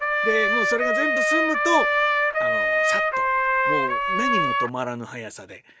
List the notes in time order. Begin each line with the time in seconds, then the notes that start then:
0.00 D5
0.79 D#5
1.54 D5
2.34 D#5
3.12 C5
3.89 C#5